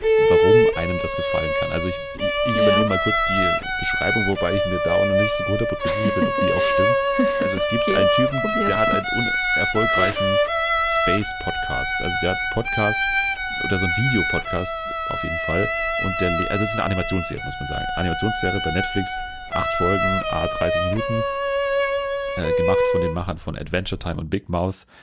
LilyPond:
\new Staff \with { instrumentName = "violin" } { \time 4/4 \tempo 4 = 83 a'4 cis''2 d''4 | e''4 fis''4 d''2 | cis''2~ cis''8 d''4 e''8~ | e''8 fis''4 e''8 d''8 e''4 fis''8~ |
fis''4. g''4 fis''4. | e''1 | fis''2. e''4 | dis''4 cis''2 b'4 | }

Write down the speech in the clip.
warum einem das gefallen kann. Also ich, ich, ich ja. übernehme mal kurz die Beschreibung, wobei ich mir da auch noch nicht so hundertprozentig sicher bin, ob die auch stimmt. Also es gibt okay, einen Typen, der hat einen unerfolgreichen Space Podcast. Also der Podcast, oder so ein Videopodcast auf jeden Fall. Und der, also es ist eine Animationsserie, muss man sagen. Animationsserie bei Netflix, acht Folgen, a 30 Minuten, äh, gemacht von den Machern von Adventure Time und Big Mouth.